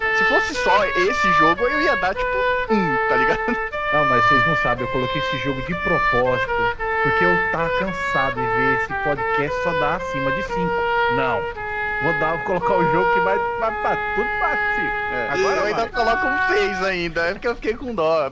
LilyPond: \new Staff \with { instrumentName = "oboe" } { \time 4/4 \tempo 4 = 113 a'4 b'8 cis''8 d''4 cis''4 | b'4 a'2 d''4~ | d''4 c''4.~ c''16 d''4 c''16~ | c''16 ais'8 a'4. b'8 cis''4 a'16~ |
a'8. g'8 a'8 b'4 c''4 ais'16~ | ais'4.~ ais'16 gis'2 ais'16~ | ais'4.~ ais'16 gis'2~ gis'16~ | gis'2 fis'2 | }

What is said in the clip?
Se fosse só esse jogo, eu ia dar tipo um, tá ligado? Não, mas vocês não sabem, eu coloquei esse jogo de propósito, porque eu tava cansado de ver esse podcast só dar acima de 5. Não. Vou dar, vou colocar o jogo que vai, vai pra tudo pra cima. É, Agora eu ainda vai. coloco um seis ainda, é porque eu fiquei com dó.